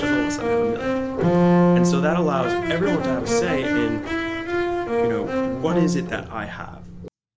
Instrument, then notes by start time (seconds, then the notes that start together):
double bass
0.00 D4
0.39 A#3
0.78 C4
1.22 F3
2.43 F4
2.62 E4
2.84 D4
2.99 C4
3.26 A#3
3.44 C4
3.62 D4
4.06 E4
4.46 F4
4.86 A#3
5.26 C4
5.67 F3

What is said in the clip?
just all of a sudden have a million. And so that allows everyone to have a say in, you know, what is it that I have?